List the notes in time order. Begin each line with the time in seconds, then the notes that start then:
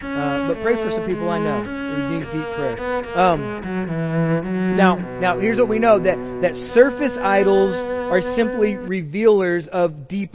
0.02 C#4
0.54 A3
1.12 G#3
1.65 C#4
2.23 A#3
2.77 B3
3.04 A#3
3.35 G#3
3.63 F#3
3.87 E3
4.43 F#3
5.02 B2
6.68 B3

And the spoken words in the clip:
Uh, but pray for some people I know who need deep prayer. Um, now, now here's what we know that that surface idols are simply revealers of deep